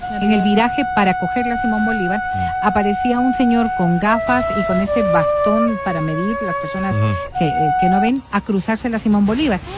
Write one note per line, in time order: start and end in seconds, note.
0.00 4.05 F#5
4.05 4.86 E5
4.86 5.66 D5
5.66 7.28 C#5
7.32 8.09 F#5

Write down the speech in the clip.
en el viraje para coger la Simón Bolívar, aparecía un señor con gafas y con este bastón para medir las personas que, eh, que no ven a cruzarse la Simón Bolívar.